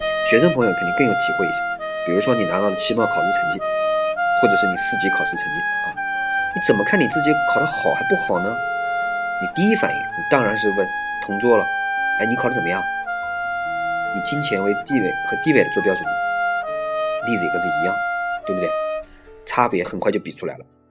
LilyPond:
\new Staff \with { instrumentName = "clarinet" } { \time 4/4 \tempo 4 = 101 dis''4 f''2 dis''4~ | dis''4 f''4 dis''4 f''4 | g''4 gis''4 g''4 gis''4 | f''4 g''4 f''2 |
g''4 gis''2 g''4~ | g''2 f''2~ | f''4 g''4 gis''4 f''4 | dis''4 f''2 dis''4 | }